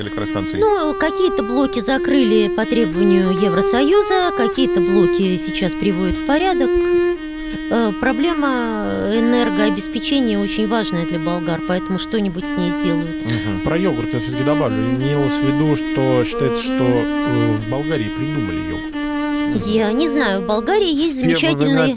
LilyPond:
\new Staff \with { instrumentName = "viola" } { \time 4/4 \tempo 4 = 92 dis'4 g'2 f'4 | dis'8 f'8 g'4 gis'8 g'8 f'4 | dis'2 f'4 dis'4~ | dis'2 d'4 dis'4~ |
dis'2. d'4 | dis'2 d'8 c'8 d'4 | dis'4 ais8 c'8 d'4 dis'4~ | dis'4 d'4 ais2 | }